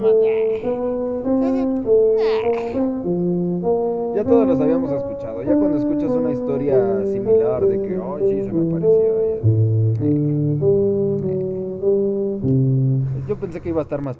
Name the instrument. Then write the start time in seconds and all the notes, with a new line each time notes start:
tuba
0.00 A3
0.63 B3
1.23 C4
1.85 A3
2.42 A#3
2.73 C4
3.04 F3
3.63 A#3
4.25 C4
4.84 C#4
5.46 D4
6.06 B3
6.68 G3
7.25 A3
7.59 G3
7.88 F#3
8.18 G3
8.51 E3
8.80 A3
9.42 A2
9.99 D3
10.60 G3
11.21 F#3
11.81 G3
12.42 C3